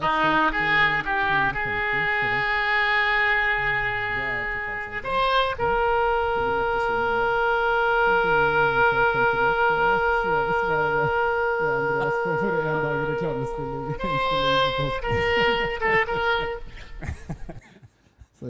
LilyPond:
\new Staff \with { instrumentName = "oboe" } { \time 4/4 \tempo 4 = 116 dis'4 gis'4 g'4 gis'4~ | gis'1~ | gis'4.~ gis'16 c''4 ais'4~ ais'16~ | ais'1~ |
ais'1~ | ais'1~ | ais'2. c''4~ | c''4 ais'4. a'8 ais'4 | }